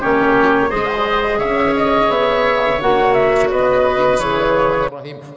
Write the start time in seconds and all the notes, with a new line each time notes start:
0.00 A#3 C#4 G4 C#5
0.68 G#3 G#4 C5 D#5
1.39 C#4 C#5 E5
1.76 D#5
2.08 B3 E5
2.80 A#3 F#4 F#5
3.13 E5
3.50 B3 B4 D#5
4.18 E3 G#4 C#5